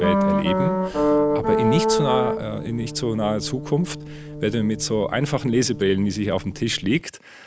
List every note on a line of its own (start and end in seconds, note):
0.00 0.43 G3
0.43 0.90 F#3
0.93 1.40 D3
1.42 2.35 A3
2.35 7.01 D3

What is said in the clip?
Welt erleben. Aber in nicht so naher, äh, so naher Zukunft werden wir mit so einfachen Lesebrillen, wie sie hier auf dem Tisch liegt,